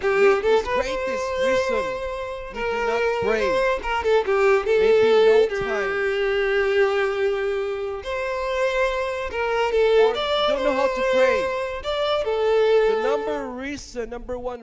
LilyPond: \new Staff \with { instrumentName = "violin" } { \time 4/4 \tempo 4 = 142 g'4 a'8 b'8 c''2~ | c''2 ais'2 | c''4 ais'8 a'8 g'4 a'4~ | a'4 g'2.~ |
g'2. c''4~ | c''2 ais'4 a'4 | d''4 c''2. | d''4 a'2. | }